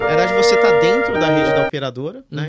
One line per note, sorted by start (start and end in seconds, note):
0.00 1.13 A#3
0.00 1.70 A#4
0.00 1.13 D5
0.00 1.14 F5
1.13 1.42 D#4
1.13 1.70 D#5
1.13 1.70 G5
1.44 1.70 C#4